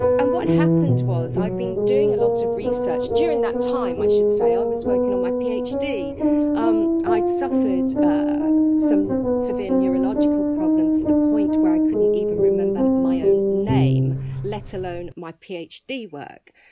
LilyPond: \new Staff \with { instrumentName = "tuba" } { \time 4/4 \tempo 4 = 136 b4 e4 b,4 fis4 | gis4 ais4 b4 ais4 | b4 gis4 ais4 b4~ | b4 cis'4 d'4 e'4 |
f'4 c'4 d'4 dis'4 | d'8 c'8 b4 c'4 d'4 | dis'4 d'4 dis'4 gis4 | g4 c'4 g4 c4 | }